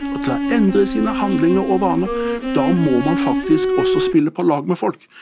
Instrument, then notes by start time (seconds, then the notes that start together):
viola
0.00 C#4
0.68 C4
2.05 A#3
2.42 C4
2.76 C#4
3.43 F#4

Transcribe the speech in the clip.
til å endre sine handlinger og vaner, da må man faktisk også spille på lag med folk.